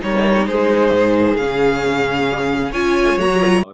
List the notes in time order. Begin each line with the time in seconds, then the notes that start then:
0.00 G3 D#4 A#4 C#5
0.47 G#3 G#4 C5
0.91 G#2
1.36 C#3 C#4 F5
2.71 C#4 F4 C#5 G#5
3.17 F#3 F#4 A#5
3.40 F4